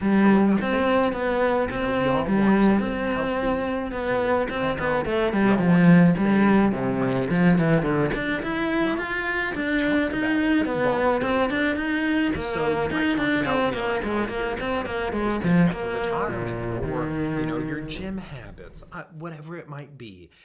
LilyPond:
\new Staff \with { instrumentName = "cello" } { \time 4/4 \tempo 4 = 107 g4 c'4 b4 c'4 | g4 c'2 b4 | c'8 b8 a8 g8 f4 g4 | c4 f8 e8 d8 d'8 e'4 |
f'4 d'4 dis'4 b4 | c'8 d'8 dis'4 ais4 dis'8 d'8 | c'8 ais8 gis8 ais8 c'8 ais8 gis8 f8 | ais4 ais,4 dis2 | }